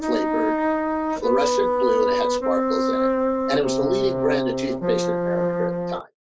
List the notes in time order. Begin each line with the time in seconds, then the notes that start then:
0.00 D#4
1.21 B3
2.40 C4
3.63 C3
4.80 F3